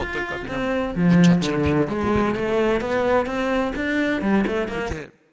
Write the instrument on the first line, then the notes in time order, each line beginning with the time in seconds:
cello
0.00 F4
0.48 C4
0.95 F3
1.41 D3
1.88 G#3
2.35 A3
2.80 B3
3.26 C4
3.75 D4
4.21 G3
4.47 A3
4.68 A#3